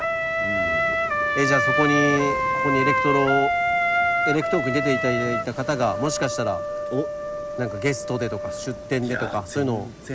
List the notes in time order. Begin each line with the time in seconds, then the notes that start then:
0.00 E5
1.09 D5
2.18 C5
3.26 F5
4.40 E5
5.45 D5